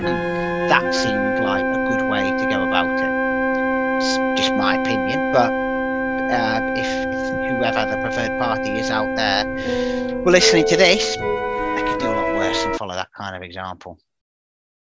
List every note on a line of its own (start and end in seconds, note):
0.00 0.80 F3
0.00 1.61 F4
0.00 11.20 C5
0.00 0.80 G#5
0.80 9.60 C4
0.80 10.38 G5
1.61 11.59 E4
9.64 10.38 B3
10.38 11.18 A3
10.38 11.98 F#5
11.19 11.99 G#3
11.19 12.39 B4
11.59 11.99 D#4
11.99 12.78 C#4
11.99 12.78 E4
11.99 12.78 E5
12.39 12.78 A#4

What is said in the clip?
And that seemed like a good way to go about it. It's just my opinion, but uh, if, if whoever the preferred party is out there were listening to this, they could do a lot worse than follow that kind of example.